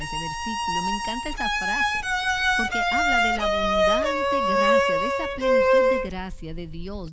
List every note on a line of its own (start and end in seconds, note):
0.00 1.35 A#5
1.37 2.02 G#5
2.02 2.70 F#5
2.70 3.38 F5
3.39 4.03 D#5
4.03 5.38 C#5
5.40 6.07 C5